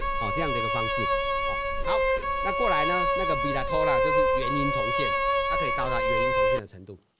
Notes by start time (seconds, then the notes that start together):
0.00 C#5
1.84 C5
2.22 C#5
3.68 C5
4.41 C#5
5.85 C5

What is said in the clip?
哦这样的一个方式。哦好那过来呢那个 viatora 就是原音重现 它可以到达原音重现的程度。